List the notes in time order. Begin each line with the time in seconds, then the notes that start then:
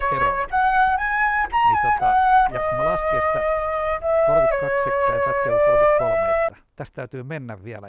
0.00 C#5
0.50 F#5
0.97 G#5
1.52 A#5
1.73 G#5
1.99 F#5
2.50 D#5
4.01 E5
4.51 C#5
5.48 D5
5.98 E5